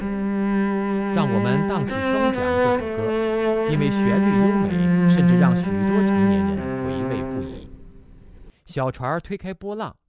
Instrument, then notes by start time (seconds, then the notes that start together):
cello
0.00 G3
1.89 C4
2.34 B3
2.79 A3
3.75 G3
4.69 F3
5.62 G3
6.56 C3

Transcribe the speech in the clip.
让我们荡起双桨。这首歌，因为旋律优美，甚至让许多成年人回味不已。小船推开波浪，